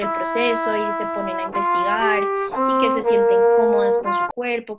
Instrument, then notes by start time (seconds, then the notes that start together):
trombone
0.01 E4
1.53 F4
1.99 G4
2.55 C4
3.03 A#3
4.04 F4